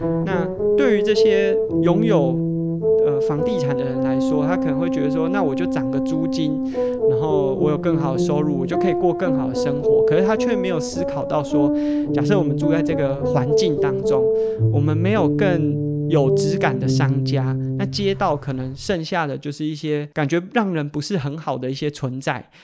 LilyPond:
\new Staff \with { instrumentName = "tuba" } { \time 4/4 \tempo 4 = 107 e8 fis8 gis4 a4 e4~ | e4 a4 b4 c'4~ | c'1 | b8 a8 g8 f8 e8 f4 f'8~ |
f'8 c'8 b8 a4 b4 cis'8~ | cis'8 d'4 d4 d'8 cis'8 b8 | a8 g8 a4 a,4 d4~ | d4 g4 c2 | }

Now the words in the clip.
那对于这些拥有呃房地产的人来说，他可能会觉得说，那我就涨个租金，然后我有更好的收入，我就可以过更好的生活。可是他却没有思考到说，假设我们住在这个环境当中，我们没有更有质感的商家，那街道可能剩下的就是一些感觉让人不是很好的一些存在。